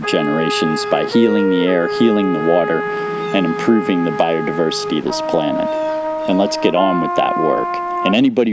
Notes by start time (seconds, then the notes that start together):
0.02 G#4
1.11 A#4
1.67 G#4
5.08 D#4
6.75 F4